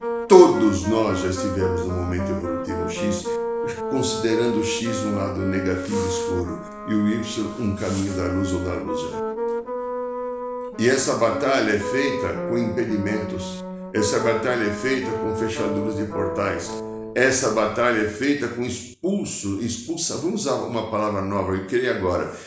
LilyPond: \new Staff \with { instrumentName = "bassoon" } { \time 4/4 \tempo 4 = 112 ais8 c'8 cis'8 dis'8 cis'8 c'8 ais8 gis8 | g8 c'8 a8 f8 ais4 a4 | ais4 c'4 cis'4 ais4 | gis2. cis'4~ |
cis'8 b8 a8 ais8 b2 | gis4 cis'4 b4 f4 | fis2 b8 a8 gis4 | a4 d4 e4 a,4 | }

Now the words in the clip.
todos nós já estivemos no momento evolutivo X considerando o X um lado negativo escuro e o Y um caminho da luz ou da luz já. E essa batalha é feita com impedimentos, essa batalha é feita com fechaduras de portais, essa batalha é feita com expulso, expulsa, vamos usar uma palavra nova, eu queria agora,